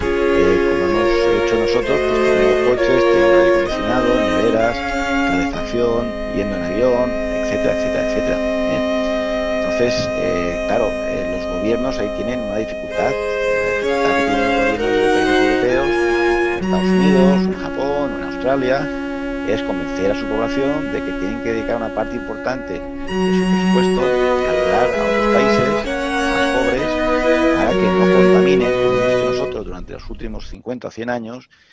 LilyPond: <<
  \new Staff \with { instrumentName = "violin" } { \time 4/4 \tempo 4 = 65 cis''2 dis''4 cis''4 | dis''4 f''4 dis''2~ | dis''1~ | dis''2. f''4 |
fis''4 gis''4 ais''4 gis''4~ | gis''1~ | gis''4 ais''4 dis''4 e''4 | fis''4 dis''4 cis''4 dis''4 | }
  \new Staff \with { instrumentName = "violin" } { \time 4/4 gis'4 ais'4 c''4 ais'4 | gis'1~ | gis'1~ | gis'2 c''4 cis''8 c''8 |
ais'8 c''8 cis''2.~ | cis''1~ | cis''2 b'2 | cis''4 b'4 ais'4 b'4 | }
  \new Staff \with { instrumentName = "viola" } { \time 4/4 f'2 fis'4 f'4 | dis'4 cis'4 c'2~ | c'1~ | c'2 gis'2 |
fis'4 f'4 fis'4 f'4~ | f'1~ | f'4 fis'2 gis'4 | cis'4 dis'8 e'8 fis'2 | }
  \new Staff \with { instrumentName = "cello" } { \time 4/4 cis'4 ais4 a4 ais4 | c'4 cis'4 gis2~ | gis1~ | gis2. cis'4 |
dis'4 ais4 fis4 cis'4~ | cis'1~ | cis'4 fis4 b8 ais8 gis4 | ais4 b4 fis4 b,4 | }
>>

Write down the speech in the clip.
Eh, como hemos hecho nosotros, pues teniendo coches, teniendo aire acondicionado, neveras, calefacción, yendo en avión, etcétera, etcétera, etcétera. ¿eh? Entonces, claro, los gobiernos ahí tienen una dificultad, la dificultad que tienen los gobiernos de países europeos, en Estados Unidos, o en Japón, o en Australia, es convencer a su población de que tienen que dedicar una parte importante de su presupuesto ayudar a otros países más pobres para que no contaminen, como hemos hecho nosotros durante los últimos 50 o 100 años,